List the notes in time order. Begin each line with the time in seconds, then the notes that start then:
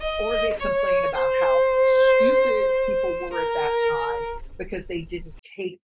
0.00 D#5
0.59 C#5
1.14 C5
3.30 A#4